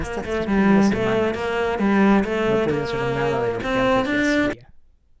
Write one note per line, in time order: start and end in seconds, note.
0.01 0.24 A#3
0.25 0.47 A3
0.47 0.92 G3
0.93 1.34 A3
1.34 1.79 A#3
1.79 2.24 G3
2.24 2.69 A3
2.69 3.59 A#3
3.63 4.05 C4
4.05 4.50 D4